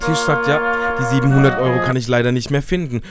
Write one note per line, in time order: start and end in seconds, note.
0.00 1.28 A#3
0.00 1.93 A#3
0.00 1.29 F4
0.00 1.30 C#5
1.28 1.61 F#3
1.28 1.62 F#4
1.28 1.93 D#5
1.63 1.93 F3
1.63 1.93 G#4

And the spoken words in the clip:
Tisch, sagt, ja, die 700 Euro kann ich leider nicht mehr finden.